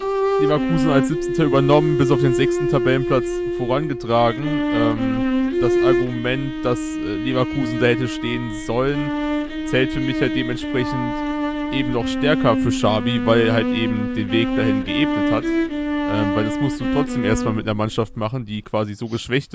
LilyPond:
\new Staff \with { instrumentName = "viola" } { \time 4/4 \tempo 4 = 109 g'4 c'4 f'2~ | f'2.~ f'8 dis'8 | d'4 c'4 f'4 dis'4~ | dis'1~ |
dis'16 d'4 dis'2 d'8.~ | d'4.~ d'16 c'4. b8.~ | b2 c'4 d'4 | e'8 d'2 c'8 b4 | }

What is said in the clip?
Leverkusen als 17. übernommen, bis auf den sechsten Tabellenplatz vorangetragen. Ähm, das Argument, dass äh, Leverkusen da hätte stehen sollen, zählt für mich halt dementsprechend eben noch stärker für Schabi, weil er halt eben den Weg dahin geebnet hat. Ähm, weil das musst du trotzdem erstmal mit einer Mannschaft machen, die quasi so geschwächt